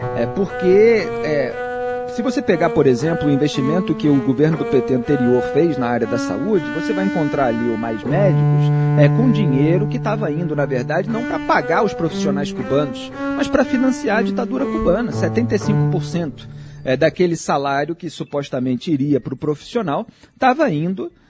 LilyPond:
\new Staff \with { instrumentName = "double bass" } { \time 4/4 \tempo 4 = 119 b,4 b4 ais4 b4~ | b4 ais4 b4 a4 | gis4 ais4 b2 | cis'4 d'2. |
d1~ | d2 d'4 b4 | g4 c'4 cis'4 d'4 | g4 a4 a,4 d4 | }